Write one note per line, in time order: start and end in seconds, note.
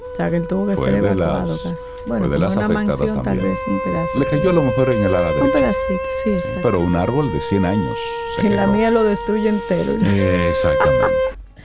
0.00 3.39 B4
3.39 6.78 C5
6.79 10.17 A#4
10.17 11.31 C5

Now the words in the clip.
O sea, que él tuvo que Fue ser de evacuado las- casi. fue Bueno, de como las una mansión, tal también. vez un pedazo. Le cayó sí. a lo mejor en el ala Un derecha. pedacito, sí, Sí, exacto. pero un árbol de 100 años. Si en la mía lo destruye entero. Eh, Exactamente.